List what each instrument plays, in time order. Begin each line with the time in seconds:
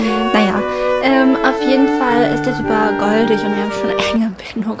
0.00 tuba A#3, clarinet F#4, violin C#5, flute F#5
0.52 tuba B3, violin B4, flute D5
1.03 tuba C#4, clarinet E4, violin A4, flute E5
1.57 tuba D4, clarinet D4, flute F#5
2.09 tuba D3
2.62 tuba G3, violin A#4, flute G5
3.65 clarinet G4, flute D5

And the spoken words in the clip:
Naja, ähm, auf jeden Fall ist er super goldig und wir haben schon eine enge Bindung